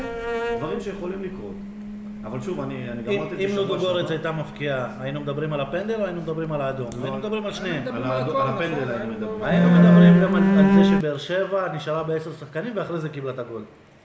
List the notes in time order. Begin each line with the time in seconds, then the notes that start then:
0.00 A#3
0.76 G#3
9.50 F3
10.26 G3